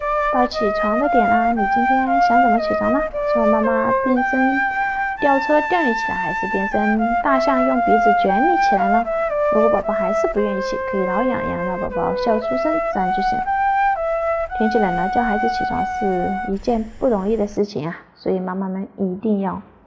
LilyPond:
\new Staff \with { instrumentName = "flute" } { \time 4/4 \tempo 4 = 116 d''4 dis''4 f''4 g''4 | f''4 dis''4 d''4 c''4 | g''2 a''2~ | a''4 g''8 f''8 e''4 f''4 |
g''4 f''8 e''8 d''4 e''4 | c''2. b'4 | e''4 fis''4 g''4 e''4 | fis''1 | }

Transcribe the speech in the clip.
到起床的点啦，你今天想怎么起床呢？希望妈妈变身吊车吊你起来，还是变身大象用鼻子卷你起来呢？如果宝宝还是不愿意起，可以挠痒痒，让宝宝笑出声，自然就行。天气冷了，叫孩子起床是一件不容易的事情啊，所以妈妈们一定要